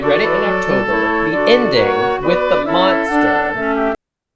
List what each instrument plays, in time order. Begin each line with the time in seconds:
0.00 bassoon D3, clarinet F#4, oboe A4, flute D5
0.21 bassoon E3
0.44 bassoon F#3
0.67 bassoon G3
0.86 bassoon A3, clarinet E4, flute C#5
1.30 bassoon D3, clarinet F#4, flute D5
1.73 bassoon A#3, oboe C#5, flute F#5
2.22 bassoon B3, oboe B4, flute D5
2.63 bassoon C#4, clarinet E4, oboe A4, flute E5
3.07 bassoon D4, clarinet D4, flute F#5
3.53 bassoon A3, clarinet C#4, flute E5
3.75 oboe G4